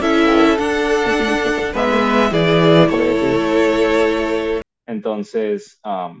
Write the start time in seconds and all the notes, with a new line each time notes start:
0.00 C#4 E4 A4 E5
0.58 D4 F#5
1.72 G#3 B3 B4 E5
2.31 E3 E4 G#4 D5
2.88 A3 A4 C#5